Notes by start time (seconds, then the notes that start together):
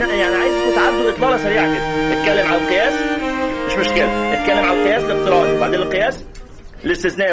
0.00 A#3 F4 D5 A#5
1.15 D#3 D#4 A#4 G5
2.63 D#4
2.91 D4
3.20 C4 C5
3.52 A#3
3.78 G#3 F5
4.37 A#3 D4 A#4
4.70 G#4
4.94 D#3 A#3 G4 D#5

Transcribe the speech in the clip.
يعني عايزكم تعدوا إطلالة سريعة كده. اتكلم على القياس. مش مشكلة. اتكلم على القياس الاقتراني وبعدين القياس الاستثنائي